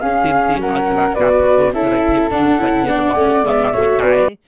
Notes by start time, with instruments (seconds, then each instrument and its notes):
0.00 viola C#4, tuba C#4, flute G#4 F5
0.55 tuba F#3, flute A#4 F#5
1.14 tuba B3, viola F#4, flute B4 D5
1.72 tuba C#4, viola E4, flute A4 E5
2.30 tuba D4, viola D4, flute F#5
2.58 tuba C#4, viola E4
2.83 tuba B3, viola D4, flute D5
3.14 tuba A3, viola C#4
3.42 tuba G#3, viola B3, flute E5
3.72 tuba A3, viola F#4, flute C#5
4.00 tuba B3, flute B4 D5